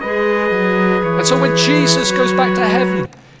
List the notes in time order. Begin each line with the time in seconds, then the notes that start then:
0.00 G#3 G#4 B4 D#5
0.51 F#3
1.03 E3 C#5
2.03 F#3 F#4